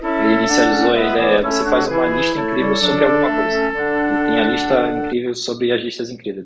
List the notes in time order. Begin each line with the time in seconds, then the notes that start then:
0.00 C#4 E4 A4 E5
0.47 D4 F#5
0.69 C#4
0.93 G#3 B3 B4 E5
1.17 E3 G#4 D5
1.41 A3 C#4 E4 C#5
1.63 D4 F#4
1.86 E3 E4 G#4 B4
2.35 A3 A4 C#5
2.59 G3
2.79 F#3 D4 D5
3.06 D3
3.23 A3 E5
3.49 C#4
3.72 D3 D4 F#5